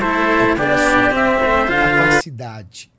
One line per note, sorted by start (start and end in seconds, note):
0.00 0.57 A3
0.00 0.57 E4
0.00 0.56 A4
0.00 0.56 C5
0.57 1.09 B3
0.57 1.11 D4
0.57 1.40 G4
0.57 1.13 D5
1.09 1.37 C4
1.09 1.67 C4
1.09 1.69 E5
1.42 1.69 A3
1.42 1.95 C5
1.67 2.21 D3
1.67 2.21 F4
1.67 2.21 F5
1.95 2.21 B4